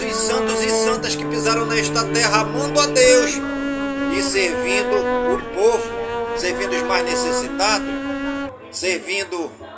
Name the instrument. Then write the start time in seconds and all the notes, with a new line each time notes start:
cello
0.00 A3
0.97 D3
3.06 D4
3.30 C#4
4.35 B3
5.40 A#3
6.42 B3
7.45 C#4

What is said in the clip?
os santos e santas que pisaram nesta terra amando a Deus e servindo o povo, servindo os mais necessitados, servindo